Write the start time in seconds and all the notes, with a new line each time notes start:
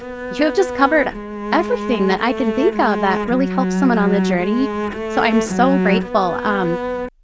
0.00 B3
1.13 G#3
2.18 A3
2.73 G#3
3.29 F#3
4.37 G#3
4.93 A3
5.49 F#3
6.01 B3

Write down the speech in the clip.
you have just covered everything that I can think of that really helps someone on the journey. So I'm so grateful. Um,